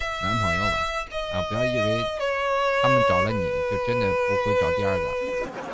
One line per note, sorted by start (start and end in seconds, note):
0.00 1.07 E5
1.11 2.19 D#5
2.19 3.28 C#5
3.28 5.46 B4